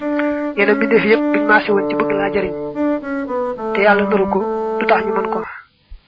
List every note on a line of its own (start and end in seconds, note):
0.00 0.55 D4
0.55 1.09 C#4
1.10 1.64 D4
1.64 2.73 D3
2.73 3.00 D4
3.01 3.26 C#4
3.26 3.54 B3
3.57 3.84 A3
3.85 4.38 G3
4.38 5.44 A3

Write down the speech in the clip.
Yéen a mbindeef yépp buñ maase woon ci bëgg laa jëriñ te yàlla naru ko du tax ñu mën ko.